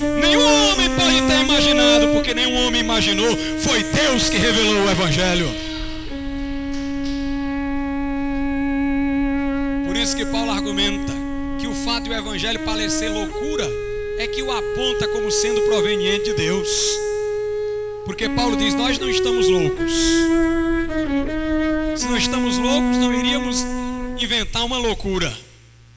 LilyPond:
\new Staff \with { instrumentName = "viola" } { \time 4/4 \tempo 4 = 79 d'4 c'4 d'4 dis'4~ | dis'1 | cis'1~ | cis'1~ |
cis'8 dis'4 gis'2~ gis'8~ | gis'1 | cis'4 fis'4 e'4. dis'16 cis'16 | dis'4 b2. | }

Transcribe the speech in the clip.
Nenhum homem pode ter imaginado, porque nenhum homem imaginou, foi Deus que revelou o Evangelho. Por isso que Paulo argumenta que o fato de o Evangelho parecer loucura é que o aponta como sendo proveniente de Deus. Porque Paulo diz: Nós não estamos loucos. Se não estamos loucos, não iríamos inventar uma loucura.